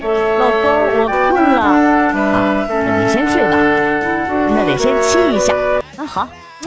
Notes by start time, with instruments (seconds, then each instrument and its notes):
0.00 bassoon A3, clarinet A4, oboe C#5, flute E5
0.79 clarinet G4
1.06 bassoon B3, clarinet F#4, oboe D5, flute G5
1.34 bassoon C#4, clarinet E4, oboe E5
1.60 bassoon D4, clarinet D4, oboe A4, flute F#5
2.12 bassoon G3, oboe B4, flute E5
2.67 bassoon A3, clarinet C#4, oboe A4
3.19 bassoon D3, clarinet D4, flute F#5
4.01 clarinet E4
4.26 bassoon D4, clarinet F#4
4.53 oboe B4
4.77 bassoon A#3, oboe C#5, flute E5
5.31 bassoon B3, oboe B4, flute D5